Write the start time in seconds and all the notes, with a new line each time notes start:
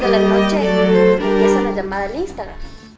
0.00 G3 A#3 G4 D#5
0.58 F#3 A4 D5
0.65 A3
0.92 C5
1.18 G3 D4 G4 A#4